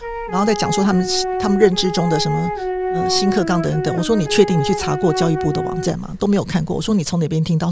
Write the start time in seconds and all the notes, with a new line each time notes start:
0.00 A#4
0.28 G#4
0.85 F#4
1.72 G#4
2.57 F#4
3.39 E4
3.70 F#4
3.97 D#4
4.25 G#4
4.79 F#4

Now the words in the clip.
然后在讲说他们他们认知中的什么呃新课纲等等。我说你确定你去查过教育部的网站吗？都没有看过。我说你从哪边听到？